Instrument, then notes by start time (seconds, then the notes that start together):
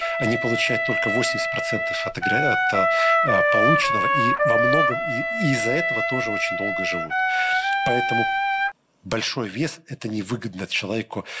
trumpet
0.00 E5
2.21 F#5
2.73 E5
3.27 D5
3.81 C#5
4.38 D5
4.91 E5
7.09 F#5
7.62 G5